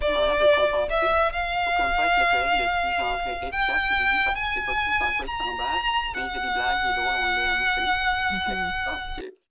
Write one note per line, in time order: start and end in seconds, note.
0.01 0.88 D5
0.89 1.32 E5
1.32 3.51 F5
3.51 4.35 G5
4.35 5.22 G#5
5.27 6.13 A#5
6.13 9.20 F#5